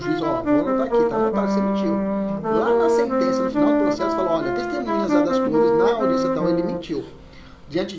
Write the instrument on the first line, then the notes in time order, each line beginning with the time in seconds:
bassoon
0.00 F4
0.21 E4
0.44 D4
0.64 C4
0.89 A#3
1.10 A3
1.31 G3
2.42 A3
2.63 A#3
3.08 C4
3.53 D4
3.97 E4
4.40 F4
4.85 E4
5.07 D4
5.27 C4
5.51 A#3
5.98 C4
6.38 F3